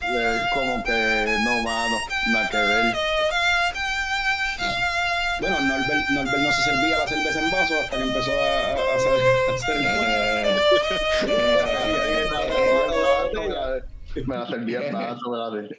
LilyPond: \new Staff \with { instrumentName = "violin" } { \time 4/4 \tempo 4 = 144 f''2 g''4 gis''4 | ais''4 g''4 f''4 dis''4 | f''4 g''2 f''4~ | f''4 g''2 f''4~ |
f''4 g''2 dis''4~ | dis''4 c''2 f''4~ | f''4 d''4 dis''4 d''4 | dis''2 c''4 cis''4 | }